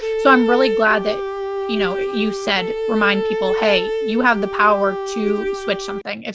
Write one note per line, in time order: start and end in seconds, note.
0.00 0.86 A4
0.87 2.56 G4
2.56 4.27 A4
4.32 6.02 G4